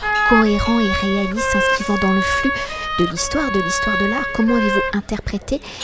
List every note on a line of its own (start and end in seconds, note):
0.02 0.45 G#4
0.45 1.34 C#5
1.36 1.79 C5
1.79 2.68 C#5
2.68 3.13 D#5
3.16 4.47 C#5
4.47 4.91 C5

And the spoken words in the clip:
cohérent et réaliste, s'inscrivant dans le flux de l'histoire, de l'histoire de l'art, comment avez-vous interprété